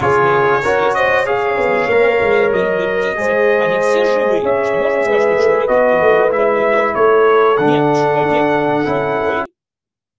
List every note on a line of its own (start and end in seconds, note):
0.00 0.62 C#3
0.00 0.62 F4
0.00 0.63 G#4
0.00 0.94 C#5
0.63 1.57 C#4
0.63 1.25 F#4
0.63 0.94 A#4
0.94 1.26 C5
0.94 1.25 D#5
1.25 1.89 G#4
1.25 3.16 C#5
1.25 2.52 F5
1.57 1.89 B3
1.89 2.21 A#3
1.89 3.15 A#4
2.21 2.52 G#3
2.52 3.15 F#3
2.52 4.42 D#5
3.15 4.42 G#3
3.15 5.67 G#4
3.15 4.42 C5
4.42 5.05 C#4
4.42 5.06 C#5
4.42 5.67 E5
5.05 5.37 G#3
5.05 6.95 B4
5.37 5.68 A3
5.67 6.00 B3
5.67 6.29 F#4
5.67 6.30 D#5
6.01 6.31 A3
6.29 6.94 G#3
6.29 7.56 E4
6.29 6.94 E5
6.94 7.58 A3
6.94 9.46 A4
6.94 7.57 C#5
7.57 8.21 D3
7.57 8.84 D4
7.57 9.46 F#5
8.22 8.85 D4
8.84 9.46 C#4
8.84 9.46 E4